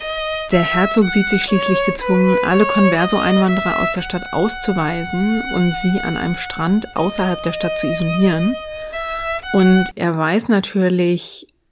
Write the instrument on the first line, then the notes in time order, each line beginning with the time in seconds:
violin
0.00 D#5
0.51 E5
1.01 F#5
1.47 C#5
1.99 B4
2.50 C#5
2.97 D#5
3.47 E5
3.98 F#5
6.96 D#5
8.92 E5
9.42 F#5